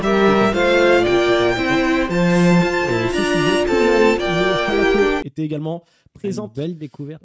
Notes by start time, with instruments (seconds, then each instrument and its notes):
0.00 cello G3, viola G4, violin A#4 E5
0.52 cello A3, viola F4, violin C5 F5
1.01 violin D5 G5
1.08 cello A#3
1.56 cello C4, viola E4, violin C5
2.09 cello F3, viola F4, violin A5
2.63 cello F4
2.90 cello E4
3.12 cello D4, violin D5 A#5
3.66 cello C4, violin A4 A5
4.17 cello A#3, violin D5 G5
4.70 viola E4, violin G4
4.99 viola D4